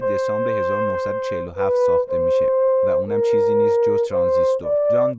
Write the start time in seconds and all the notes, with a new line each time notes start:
0.00 C5
1.56 B4
2.08 C5
3.07 A#4
4.09 C5
4.63 D5